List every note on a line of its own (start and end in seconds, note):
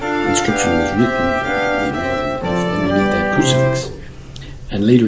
0.00 0.48 D4
0.00 0.48 F4
0.00 0.46 A4
0.00 0.97 F5
0.46 0.95 B3
0.46 0.96 D4
0.46 2.38 G4
0.95 1.43 C4
0.95 1.43 E5
1.43 1.94 B3
1.43 1.91 D4
1.43 1.91 F5
1.93 2.66 C4
1.93 2.42 C4
1.93 2.41 E5
2.41 2.86 F3
2.41 2.88 A4
2.41 3.39 D5
2.66 2.76 B3
2.76 2.88 A3
2.86 3.34 G3
2.86 3.37 B3
2.86 3.84 G4
3.35 3.83 C3
3.35 3.85 E4
3.35 3.87 C5